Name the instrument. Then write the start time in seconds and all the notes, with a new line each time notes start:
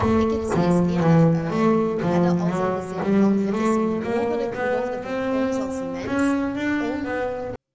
double bass
0.00 A3
0.54 F3
0.99 E3
1.50 A3
2.02 F3
2.49 F#3
3.03 G3
3.52 A3
4.03 A#3
4.54 B3
5.04 C4
6.05 C#4
6.55 D4
7.04 B3